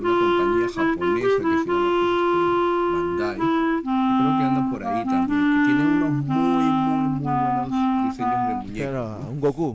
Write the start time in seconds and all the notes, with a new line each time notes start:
0.00 F4
0.73 E4
0.97 F4
1.20 G4
1.40 E4
1.65 F4
3.35 E4
3.82 C4
4.81 A#3
5.03 C4
5.26 D4
6.26 C4
7.21 B3
7.66 C4
8.16 B3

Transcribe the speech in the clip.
una compañía japonesa que se llama pues, este, Bandai, que creo que anda por ahí también, que tiene unos muy, muy, muy buenos diseños de muñecos. Claro, un Goku.